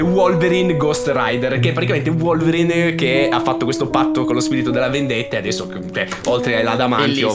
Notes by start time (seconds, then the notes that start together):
0.01 B3
1.54 B2
2.34 E3
3.10 E4
3.90 D#4
4.68 C#4
5.44 F#3
6.26 B3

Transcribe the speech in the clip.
Wolverine Ghost Rider che è praticamente Wolverine che ha fatto questo patto con lo spirito della vendetta e adesso cioè, oltre all'adamantio